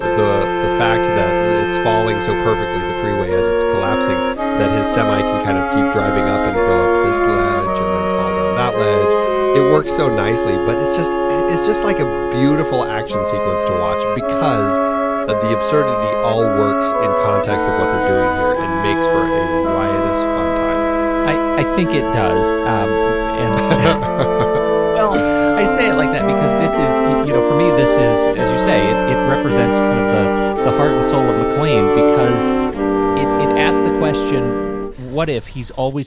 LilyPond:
<<
  \new Staff \with { instrumentName = "clarinet" } { \time 4/4 \tempo 4 = 55 c''2. cis''4 | dis''4 f''2 dis''4~ | dis''4 cis''2. | dis''4 e''4 dis''4 e''4 |
fis''4 gis''4 e''2 | cis''2 d''4 f''4 | e''4 d''4 c''4 ais'4 | a'2 g'2 | }
  \new Staff \with { instrumentName = "saxophone" } { \time 4/4 a'2. ais'4 | gis'2 cis''2 | c''4 gis'2. | c''4 cis''4 c''4 cis''4 |
b'1 | a'1 | g'4 f'8 g'8 a'4 g'4~ | g'4 fis'4 d'2 | }
  \new Staff \with { instrumentName = "viola" } { \time 4/4 f'1 | dis'4 cis'8 dis'8 f'4 ais'4 | gis'8 fis'8 f'2. | gis'1 |
dis'4 e'2.~ | e'2 a4 d'8 c'8 | ais8 c'8 d'4 dis'8 d'4. | dis'4 d'8 c'8 ais2 | }
  \new Staff \with { instrumentName = "bassoon" } { \time 4/4 f2. ais8 c'8 | cis'8 c'8 cis'8 c'8 ais8 gis8 fis4 | gis4 cis2. | gis4 cis'4 gis4 cis'8 b8 |
a8 b8 e4 gis2 | a4. g8 f8 e8 d4 | g8 a8 ais4 fis4 g4 | c4 d4 g,2 | }
>>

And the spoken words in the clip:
the the fact that it's falling so perfectly the freeway as it's collapsing that his semi can kind of keep driving up and go up this ledge and then fall down that ledge. It works so nicely, but it's just it's just like a beautiful action sequence to watch because the absurdity all works in context of what they're doing here and makes for a riotous fun time. I, I think it does. Um, and Well, I say it like that because this is, you know, for me, this is, as you say, it, it represents kind of the the heart and soul of McClane because it it asks the question, what if he's always